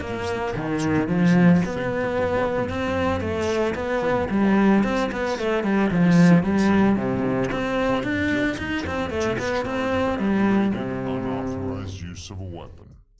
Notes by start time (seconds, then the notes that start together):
0.00 A#3
0.56 D#3
1.08 F3
1.65 B3
2.69 C4
3.20 A3
3.74 B3
4.30 G3
4.83 C4
5.11 B3
5.38 A3
5.63 G3
5.90 F3
6.43 G3
6.96 C3
7.51 C4
8.03 D4
8.58 D#4
8.86 C4
9.10 A3
9.38 B3
9.65 C4
10.18 G3
10.75 C3